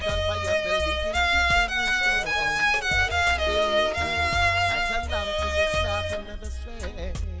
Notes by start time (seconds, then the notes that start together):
0.00 D#5
1.12 F5
1.68 F#5
2.25 G#5
2.81 F#5
3.10 F5
3.38 D#5
3.93 F5
5.09 D#5